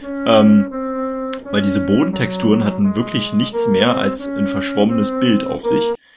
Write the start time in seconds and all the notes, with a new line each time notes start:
0.00 C#4
0.70 C4
1.44 C#4
2.11 F#3
2.82 G#3
3.52 A#3
3.85 C4
4.18 C#4
4.87 C4
5.62 A#3